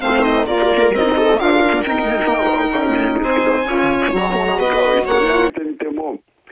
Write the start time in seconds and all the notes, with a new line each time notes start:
0.00 A3 C4 C5 F5
0.22 D#5
0.46 A#3 F4 A#4 D5
0.93 C4 D#4 D#5
1.16 A4
1.37 D4 F4 A#4 F5
1.82 D#4 G5
2.74 C#4
3.23 C4 C5 G#5
3.65 C#4 F4 C#5
4.10 F#3 F#4 A#5
4.57 B3 B4 D#5
5.04 A#3 C#5 F#5
5.27 F4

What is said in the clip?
それの通信技術、まあ、通信技術の方が 5G ですけど、スマホなんかを取り上げてみても、